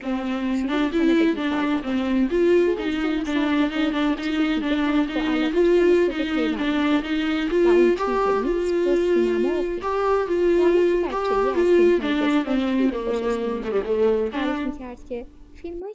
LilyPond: \new Staff \with { instrumentName = "viola" } { \time 4/4 \tempo 4 = 130 c'4. d'8 e'4 d'4 | c'4 f'4 dis'4 d'4 | dis'8 d'8 dis'4 d'4 dis'4 | f'4~ f'16 dis'4 d'4 dis'8.~ |
dis'16 f'4 g'4 f'4.~ f'16~ | f'4~ f'16 g'4 f'4.~ f'16 | g'4 f'4 d'4 c'4 | ais4. a16 g16 a4 d'4 | }